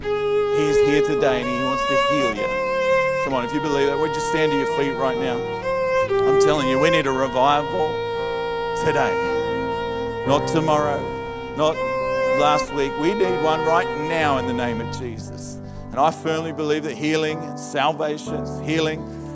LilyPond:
\new Staff \with { instrumentName = "violin" } { \time 4/4 \tempo 4 = 128 gis'2. cis''4~ | cis''4 c''2 ais'4~ | ais'1 | c''4 g'4 c''4 ais'4~ |
ais'1~ | ais'1~ | ais'4 c''2 ais'4~ | ais'1 | }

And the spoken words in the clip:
He is here today and He wants to heal you. Come on, if you believe that, would you stand to your feet right now? I'm telling you, we need a revival today, not tomorrow, not last week. We need one right now in the name of Jesus. And I firmly believe that healing, salvation, healing,